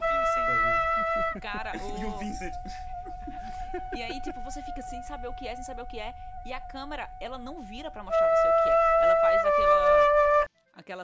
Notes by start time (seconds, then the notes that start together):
0.00 E5
1.34 F#5
8.09 E5
9.43 D5